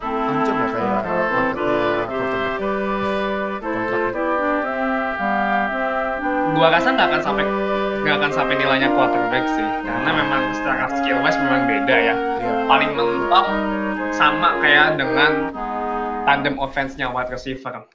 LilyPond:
<<
  \new Staff \with { instrumentName = "flute" } { \time 4/4 \tempo 4 = 116 a'4. b'8 c''4 d''4 | e''4 d''2 c''4 | d''4 e''4 f''4 e''4 | g''4 e''4 d''2 |
dis''4 f''4 g''4 gis''4~ | gis''4 f''2 fis''4 | f''8 dis''8 cis''4 dis''8 cis''8 c''4 | ais'8 c''16 cis''16 ais'4 gis'2 | }
  \new Staff \with { instrumentName = "oboe" } { \time 4/4 e'2 a'4 b'4 | c''4 b'2 a'4 | g'1~ | g'4 c''4 b'2 |
c''4 ais'2 c''4~ | c''4 gis'2 ais'4 | c''4 ais'2 gis'4~ | gis'4 g'4 dis'2 | }
  \new Staff \with { instrumentName = "clarinet" } { \time 4/4 c'4. b8 a8 c'8 f'4 | g'2. e'8 f'8 | e'8 d'8 c'4 b4 c'4 | d'4 e'8 f'8 g'2~ |
g'4 f'4 dis'2~ | dis'4 cis'2. | c'4 f'4 dis'2 | f'4 dis'8 cis'8 b2 | }
  \new Staff \with { instrumentName = "bassoon" } { \time 4/4 a4. g8 f8 e8 d4 | c4 g2 a4 | b4 c'4 g4 c'4 | b4 c'4 g2 |
c'4 d'4 dis'4 gis4~ | gis4 cis4 cis'4 ais4 | a4 ais8 gis8 g4 gis4 | cis4 dis4 gis2 | }
>>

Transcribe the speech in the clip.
hancur nggak kayak marketnya quarterback kontraknya? Gua rasa nggak akan sampai nggak akan sampai nilainya quarterback sih, karena Ah. memang secara skill wise memang beda ya. Iya. Paling mentok sama kayak dengan tandem offense-nya wide receiver.